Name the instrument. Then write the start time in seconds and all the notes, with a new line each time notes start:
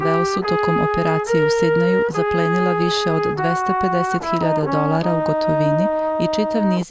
trombone
0.00 G4
0.43 G#4
1.26 A#4
2.14 G#4
3.37 F#4
4.21 E4
4.41 D#4
4.65 C#4
5.02 D#4